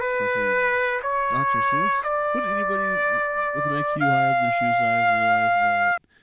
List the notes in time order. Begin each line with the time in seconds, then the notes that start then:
0.00 B4
1.02 C#5
2.03 D5
3.99 F5